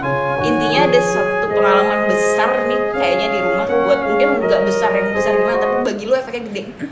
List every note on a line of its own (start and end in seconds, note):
0.00 0.39 C#3
0.00 0.37 F4
0.00 1.46 C#5
0.00 1.49 G#5
0.39 0.75 D#3
0.39 0.73 F#4
0.73 1.11 F3
0.73 3.66 G#4
1.11 1.47 F#3
1.48 2.93 G#3
1.48 2.93 C5
1.48 2.93 D#5
2.93 3.66 C#4
2.93 5.12 C#5
2.93 3.66 F5
3.68 4.04 A#3
3.68 4.40 C#4
3.68 4.02 F#5
4.02 4.40 G#3
4.02 4.39 F5
4.40 5.13 F#3
4.40 5.13 A#4
4.40 5.85 D#5
5.12 5.85 G#3
5.12 5.50 G#4
5.12 5.85 C5
5.52 5.85 F#4